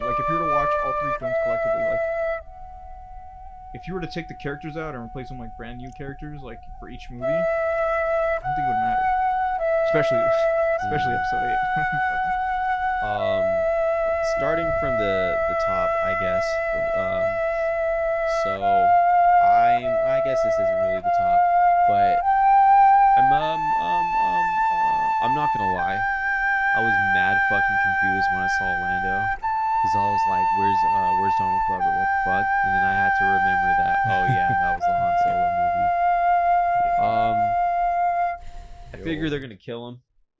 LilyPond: \new Staff \with { instrumentName = "flute" } { \time 4/4 \tempo 4 = 50 d''4 e''4 fis''2~ | fis''2 e''4 fis''4 | e''4 fis''2 e''4~ | e''2.~ e''8 f''8~ |
f''8 e''4 f''4 g''4 a''8~ | a''4. g''2~ g''8~ | g''8 a''2 g''4.~ | g''4 f''2. | }